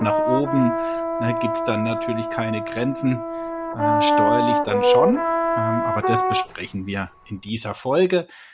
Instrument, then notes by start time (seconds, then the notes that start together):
trombone
0.00 D#4
0.42 E4
3.78 D4
4.69 B3
5.14 E4
6.02 F#4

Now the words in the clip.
Nach oben ne, gibt es dann natürlich keine Grenzen, äh, steuerlich dann schon. Ähm, aber das besprechen wir in dieser Folge.